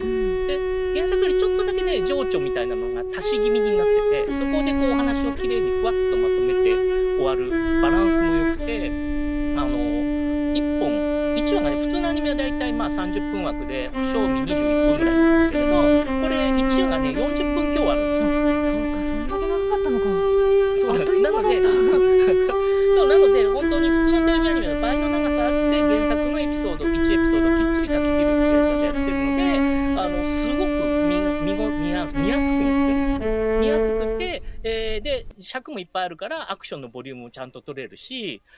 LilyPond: \new Staff \with { instrumentName = "viola" } { \time 4/4 \tempo 4 = 56 fis'2. gis'4 | cis'4 fis'2 e'4 | d'1~ | d'4 c'8 d'8 e'8 d'8 c'4 |
d'2 g'2 | fis'4 g'4 e'4 d'4~ | d'4 e'4 d'4 cis'4 | d'2 cis'4 a4 | }